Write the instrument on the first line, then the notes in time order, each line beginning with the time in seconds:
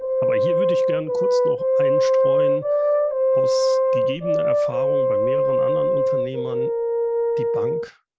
horn
0.00 C5
1.06 B4
1.57 C5
2.61 D5
3.10 C5
4.20 D5
4.72 C5
6.33 A#4